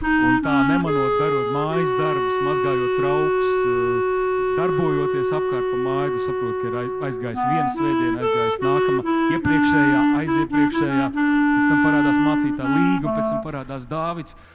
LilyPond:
\new Staff \with { instrumentName = "clarinet" } { \time 4/4 \tempo 4 = 143 dis'4 cis'4 gis'2 | fis'1~ | fis'1~ | fis'1~ |
fis'4. b4 e'4 a'8~ | a'8 fis'4 e'4 d'4.~ | d'8 e'8 d'8 e'8 cis'8 d'4.~ | d'2 cis'4 a4 | }